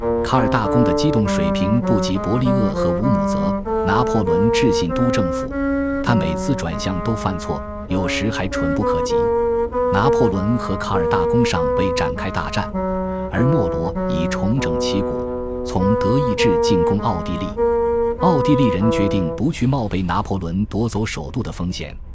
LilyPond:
\new Staff \with { instrumentName = "bassoon" } { \time 4/4 \tempo 4 = 99 ais,8 c8 d4 g4 fis8 gis8 | g8 f8 g4 a4 ais4 | c'4 cis'4 fis4 gis4~ | gis4 cis4 cis'8 b8 ais4 |
b8 ais8 gis4 ais4 b4 | gis4 fis4 e4 fis4 | b,2 b4 ais4 | gis4 ais4 b4 e4 | }